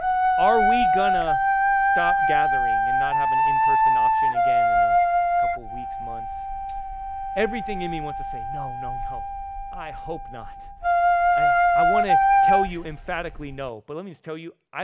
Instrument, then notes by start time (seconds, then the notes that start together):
flute
0.00 F#5
1.25 G5
3.10 A5
4.33 F5
5.56 G5
10.81 F5
12.07 G5